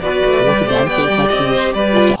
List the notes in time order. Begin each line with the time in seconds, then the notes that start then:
0.00 B3 F#4 B4 D5
0.25 A3
0.46 G3 G4
0.66 A3 C5
0.84 B3 D5 G5
1.08 G3
1.29 C4 D#5
1.51 C5
1.73 G3 B4 D5
1.92 F4